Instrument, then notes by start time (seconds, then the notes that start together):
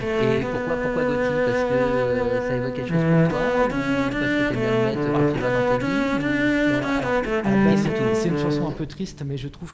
cello
0.00 A3
0.41 B3
2.89 E3
3.30 B3
3.70 C#4
4.12 D4
4.54 A3
4.94 D3
5.41 B3
5.80 C#4
6.21 D4
6.83 C#4
7.02 B3
7.24 A3
7.43 G3
7.88 A3
8.28 D3